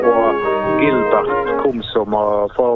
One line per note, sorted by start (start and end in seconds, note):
0.00 0.22 A#3
0.00 0.41 C#4
0.00 0.41 F4
0.00 0.83 C#5
0.23 0.43 G#3
0.42 0.63 G3
0.42 1.26 D#4
0.42 0.62 A#4
0.62 0.85 D#3
0.62 0.83 G4
0.83 1.04 G#3
0.83 1.66 G#4
0.83 1.24 C5
1.04 1.25 A#3
1.27 1.45 C#4
1.27 1.46 F4
1.27 1.44 A#4
1.44 1.65 A#3
1.44 1.67 C#4
1.44 1.55 C5
1.57 1.67 C#5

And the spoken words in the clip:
og Gilbert Komsom og for